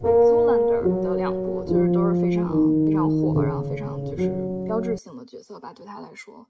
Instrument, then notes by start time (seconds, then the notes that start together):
tuba
0.03 A#3
0.83 F#3
1.68 F3
2.48 D#3
3.35 C#3
4.17 F#3